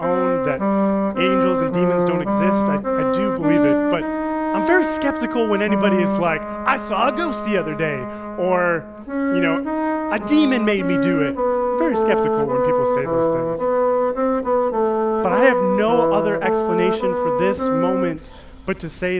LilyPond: \new Staff \with { instrumentName = "bassoon" } { \time 4/4 \tempo 4 = 106 c'4 g4 c'4 f4 | g4 c'4 d'4 dis'4~ | dis'2 g4 gis4~ | gis1 |
cis'4 dis'4 gis4 cis'4 | b4 a4 b4 e4 | b4 c'8 b8 a4 b4 | e4 a4 b4 c'4 | }